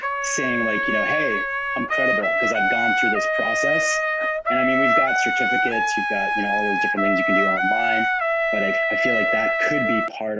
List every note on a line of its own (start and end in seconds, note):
0.01 1.89 C#5
1.89 2.20 D#5
2.22 2.53 E5
2.54 3.14 F#5
3.14 4.40 D#5
4.45 5.07 E5
5.07 5.70 F#5
5.70 6.96 G#5
6.96 7.57 E5
7.57 8.20 F#5
8.20 10.08 E5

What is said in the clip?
saying like you know hey i'm credible because i've gone through this process and i mean we've got certificates you've got you know all those different things you can do online but I, I feel like that could be part